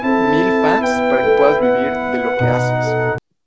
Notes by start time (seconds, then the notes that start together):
0.00 C4 E4 A4 A5
0.81 B3 B4 G5
1.23 A3
1.59 B3 F#5
2.39 B2 D#4
2.82 A4